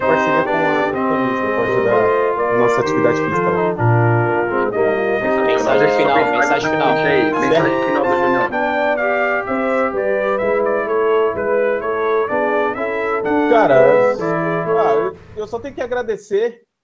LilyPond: <<
  \new Staff \with { instrumentName = "trumpet" } { \time 4/4 \tempo 4 = 127 c''4 d''4 dis''2~ | dis''4 d''4 c''2 | ais'2 dis''2 | f''2 g''4. gis''8 |
ais''4 a''4 g''4 f''4 | e''4 d''4 e''8 d''8 cis''4 | b'4 cis''4 d''4 e''4 | fis''4 e''4 d''4 cis''4 | }
  \new Staff \with { instrumentName = "horn" } { \time 4/4 g'2. gis'8 ais'8 | c''4 ais'2 a'4 | f'2 dis'8 f'8 g'4 | c''4 ais'2. |
c''2 d''2 | c''4 b'2 a'4 | b'4 a'4 gis'4 a'4~ | a'4 b'4 a'8 gis'8 a'4 | }
  \new Staff \with { instrumentName = "trombone" } { \time 4/4 dis'4 d'4 c'2 | f'2 g'4 f'8 dis'8 | d'4. c'8 ais4 dis'4~ | dis'4 d'4 dis'4. f'8 |
g'4 f'4 d'4 g'4~ | g'2 e'2~ | e'2 d'4 e'4 | d'4 b4 e'2 | }
  \new Staff \with { instrumentName = "tuba" } { \time 4/4 c'4 b4 c'4 gis8 g8 | a4 ais4 dis4 f4 | ais,4 ais8 gis8 g4 c'8 ais8 | gis4 ais4 dis4 dis'4 |
e'4 f'4 b2 | c'4 g4 gis4 a4 | gis4 a4 b4 cis'4 | d'4 gis4 e4 a4 | }
>>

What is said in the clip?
parceria com a nutricionista para ajudar na nossa atividade física lá. animal. Mensagem final, mensagem final. Aí. Mensagem final do Junião. Cara, ah, eu, só tenho que agradecer,